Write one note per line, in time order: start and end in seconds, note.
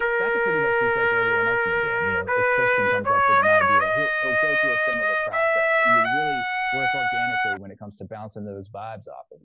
0.00 2.26 A#4
2.27 3.03 B4
3.04 3.42 C#5
3.42 3.60 D#5
3.60 3.79 C#5
3.79 5.31 D#5
5.32 6.04 E5
6.04 7.56 F#5